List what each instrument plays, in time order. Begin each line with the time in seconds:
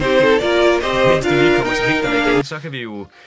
0.00 cello C4, viola D#4, violin G4 C5
0.22 violin A4
0.38 cello A#3, viola F4, violin A#4 D5
0.80 cello C4, viola G4, violin C5 D#5
1.22 cello D4, viola F4, violin A#4 F5
1.63 cello D#4, viola D#4, violin G5
2.02 cello A#3, viola D4, violin F5
2.23 violin G#4